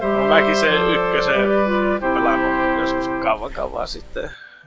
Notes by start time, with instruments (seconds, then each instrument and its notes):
0.00 bassoon G3, clarinet G4, oboe C5, flute E5
0.66 bassoon F3, clarinet A4, flute D5
1.33 bassoon G3, clarinet G4, oboe B4
1.65 clarinet F4
2.00 bassoon C3, clarinet E4, oboe G4, flute C5